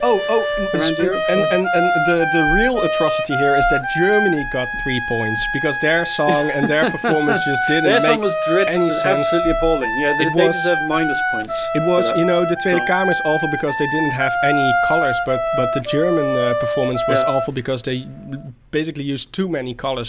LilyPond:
\new Staff \with { instrumentName = "clarinet" } { \time 4/4 \tempo 4 = 110 d''2 dis''4 f''4 | g''4 dis''4 f''4 g''4 | gis''1~ | gis''4 fis''4. e''8 dis''4 |
e''2 a''4 g''4 | fis''4 e''2 g''4~ | g''4 a''4 f''2 | e''4 d''2 e''4 | }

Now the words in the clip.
Oh, oh, Around sp- Europe? and, and and the the real atrocity here is that Germany got three points because their song and their performance just didn't Their make song was dreadful, any sense. absolutely appalling. Yeah, they, It they deserve minus points. It was, you know, the Tweede. Kamer is awful because they didn't have any colors, but but the German uh, performance was Yeah. awful because they basically used too many colors.